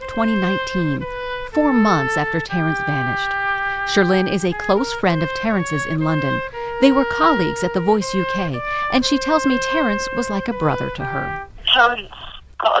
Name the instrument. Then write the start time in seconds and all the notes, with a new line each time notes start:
oboe
0.00 C5
1.00 B4
1.52 A4
2.48 G4
4.50 G#4
4.75 A#4
5.05 C5
5.47 C#5
6.00 C5
6.52 A#4
8.00 C5
8.52 D5
9.01 C5
10.50 B4
10.98 G4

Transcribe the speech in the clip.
2019, four months after Terrence vanished. Sherlyn is a close friend of Terrence's in London. They were colleagues at The Voice UK, and she tells me Terrence was like a brother to her. Terrence got